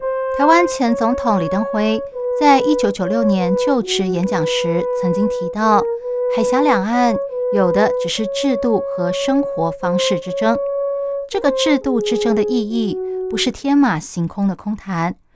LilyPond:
\new Staff \with { instrumentName = "horn" } { \time 4/4 \tempo 4 = 142 c''2 cis''2~ | cis''4 b'2 cis''4 | b'4 fis'4 b'2~ | b'4~ b'16 ais'4 b'4.~ b'16~ |
b'16 cis''4 b'2 cis''8.~ | cis''2.~ cis''16 c''8.~ | c''16 cis''2~ cis''8 ais'16 c''4 | gis'2 fis'2 | }